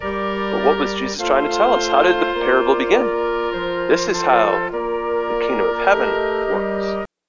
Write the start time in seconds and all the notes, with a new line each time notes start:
0.00 G3 G4 A#4 D5
1.17 A3 F4 C5 F5
2.33 A#3 D5
2.92 A#4
3.52 F3 C5
4.12 A4
4.71 A#3 A#4 D5
5.88 A3 G4 D#5
6.49 G3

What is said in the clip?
But what was Jesus trying to tell us? How did the parable begin? This is how the kingdom of heaven works.